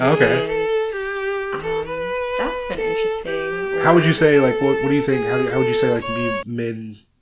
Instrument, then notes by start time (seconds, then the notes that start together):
violin
0.01 G#4
0.47 A4
0.91 G4
1.62 A4
1.85 B4
2.76 A4
3.26 G4
4.17 A4
5.09 G#4
5.52 A4
6.01 C#5